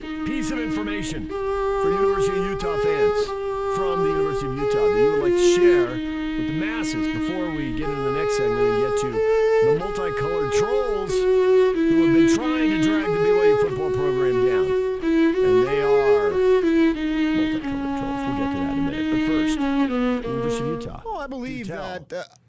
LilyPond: \new Staff \with { instrumentName = "viola" } { \time 4/4 \tempo 4 = 92 dis'2 g'2 | gis'4 g'2 gis'4 | f'4 dis'2. | gis'2 a'4 gis'4~ |
gis'4 fis'4 e'4 dis'4 | gis'4 fis'2 e'8 fis'8 | gis'4 fis'8 e'8 dis'4 cis'4~ | cis'4 dis'4 cis'8 b8 ais4 | }